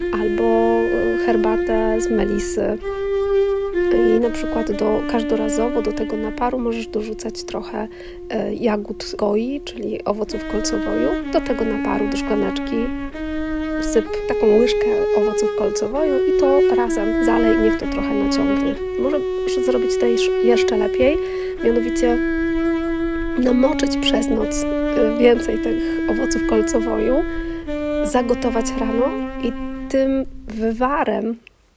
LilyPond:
\new Staff \with { instrumentName = "viola" } { \time 4/4 \tempo 4 = 64 f'2. g'4 | f'8 dis'8 d'2 f'4~ | f'2. dis'4 | cis'2 dis'4 gis'4~ |
gis'4 fis'4 e'4 cis'4 | fis'2. e'4~ | e'4 cis'4 d'4 e'4~ | e'4. d'8 c'2 | }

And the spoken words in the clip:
albo y, herbatę z melisy, I na przykład do, każdorazowo do tego naparu możesz dorzucać trochę e, jagód goi, czyli owoców kolcowoju. Do tego naparu, do szklaneczki wsyp taką łyżkę owoców kolcowoju i to razem zalej, niech to trochę naciągnie. Możesz zrobić to jeszcze lepiej, mianowicie namoczyć przez noc y, więcej tych owoców kolcowoju, zagotować rano i tym wywarem